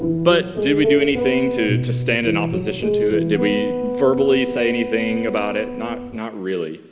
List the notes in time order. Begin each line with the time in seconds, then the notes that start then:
0.00 E3
0.28 F#3
0.55 G#3
0.82 A3
1.15 B3
1.68 B2
2.23 E3
2.52 F#3
2.82 G#3
3.09 E3
3.34 B3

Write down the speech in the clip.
but did we do anything to, to stand in opposition to it? Did we verbally say anything about it? Not, not really.